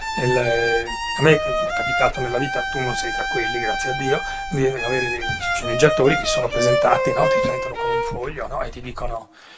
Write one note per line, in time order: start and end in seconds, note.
0.00 0.42 A5
0.42 0.85 G5
0.85 1.28 A#5
1.28 1.69 D#5
1.69 2.11 F5
2.13 4.76 G5
4.76 5.18 G#5
5.21 5.40 G5
5.40 5.61 F5
5.61 6.03 D#5
6.04 6.23 F5
6.23 6.44 D#5
6.51 6.88 D5
6.88 7.72 C5
7.74 8.16 A#4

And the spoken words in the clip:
Il- eh, a me è capitato nella vita, tu non sei tra quelli, grazie a Dio, di avere dei sceneggiatori che si sono presentati, no? ti presentano con un foglio no? e ti dicono